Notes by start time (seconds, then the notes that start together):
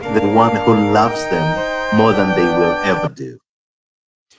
0.00 A#3 D4 A#4 F5
1.04 D#4 G5
1.55 C5
2.07 B3 D4 D5